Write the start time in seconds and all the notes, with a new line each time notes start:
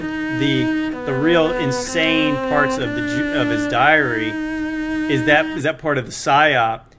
0.00 D#4
0.92 B3
1.87 C4
2.83 D4
3.73 D#4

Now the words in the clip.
the the real insane parts of the of his diary is that is that part of the psyop